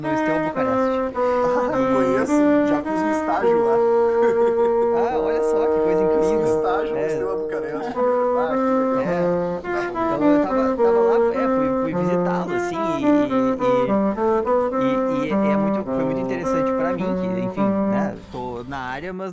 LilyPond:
\new Staff \with { instrumentName = "bassoon" } { \time 4/4 \tempo 4 = 106 dis'4 c'4 b4 c'4 | d'4 dis'4 ais2~ | ais4 dis2.~ | dis2 b4 c'4 |
f4 f'8 e'8 d'8 c'8 ais4 | c'4 f4 f'8 e'8 d'8 c'8 | b8 g8 a8 b8 c'4 g4 | c4 c'4 fis4 g4 | }